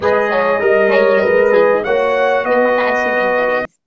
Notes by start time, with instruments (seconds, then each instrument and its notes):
0.01 tuba G#3, trombone G#4, horn B4, trumpet D#5
0.29 horn C#5
0.60 tuba G3, trombone A#4, horn D#5
0.90 horn C#5
1.21 tuba G#3, horn B4
1.52 trombone G#4
1.83 tuba A#3, trombone F#4, horn C#5, trumpet F#5
2.44 tuba B3, horn B4, trumpet D#5